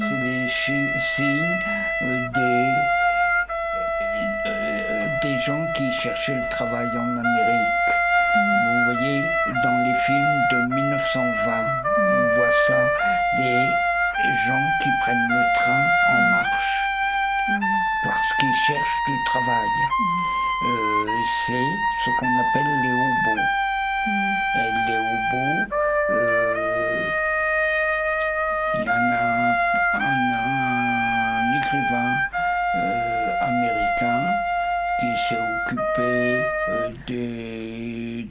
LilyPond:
\new Staff \with { instrumentName = "trumpet" } { \time 4/4 \tempo 4 = 52 e''2 f''4 e''4~ | e''2~ e''16 f''4. e''16~ | e''16 f''4 e''4 d''4 f''8.~ | f''16 g''4 f''4 g''4 a''8.~ |
a''16 ais''4 c'''4 ais''4 a''8.~ | a''16 g''2 d''8. dis''4~ | dis''4 f''4 g''2 | f''2. dis''4 | }